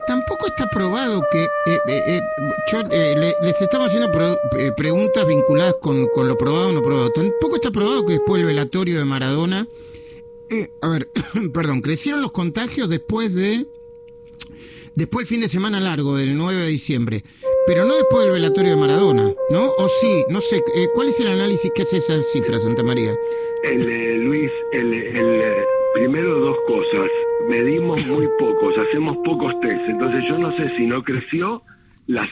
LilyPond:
\new Staff \with { instrumentName = "horn" } { \time 4/4 \tempo 4 = 62 dis''4~ dis''16 d''8. dis''4 d''4~ | d''4 c''4 ais'2 | gis'4 ais'2.~ | ais'1~ |
ais'2 c''4 g'4 | c''4 ais'2.~ | ais'2 c''4 ais'4~ | ais'4 a'4 f'2 | }